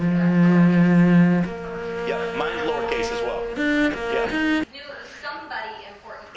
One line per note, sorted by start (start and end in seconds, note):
0.00 1.43 F3
1.44 3.56 A#3
3.56 3.92 D4
3.94 4.29 A#3
4.30 4.64 D#4